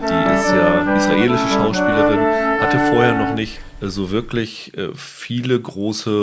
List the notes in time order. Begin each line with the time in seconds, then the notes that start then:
0.00 A3 C#4 A4 E5
0.23 G3
0.42 F#3 D4 D5
0.84 G3 G4 B4
1.17 F#4
1.26 A3 C#4 E4 A4
1.49 G3
1.69 F#3 D4 F#4 D5
1.89 D3
2.10 A3 A4 E5
2.35 C#4
2.56 D3 D4 F#5
2.98 C#4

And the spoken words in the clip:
Die ist ja israelische Schauspielerin, hatte vorher noch nicht äh, so wirklich äh, viele große